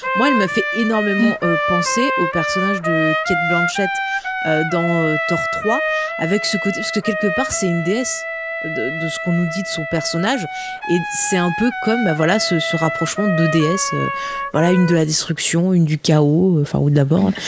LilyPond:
\new Staff \with { instrumentName = "trumpet" } { \time 4/4 \tempo 4 = 128 c''4 d''4 dis''4 d''4 | c''4 d''4 dis''4 f''4 | g''4 fis''4 e''2 | dis''4 e''2 dis''4 |
e''1~ | e''2 fis''4 gis''4~ | gis''4 fis''4 e''2 | dis''4 cis''2 b'4 | }